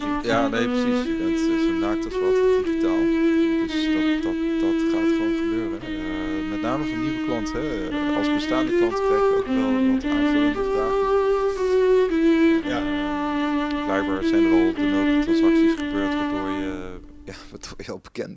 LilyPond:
\new Staff \with { instrumentName = "viola" } { \time 4/4 \tempo 4 = 114 d'8 cis'8 b4 e'2 | fis'4 e'2 dis'4 | e'2. dis'4~ | dis'2. d'4 |
dis'8 f'8 g'4 c'4 d'4 | g'2 fis'4 e'4 | d'2. e'4 | d'4 e'4 d'2 | }